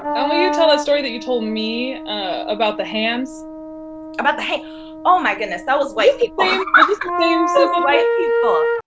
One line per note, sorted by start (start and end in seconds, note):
0.00 0.86 D4
0.86 7.03 D#4
7.05 7.91 F4
7.91 8.80 A#4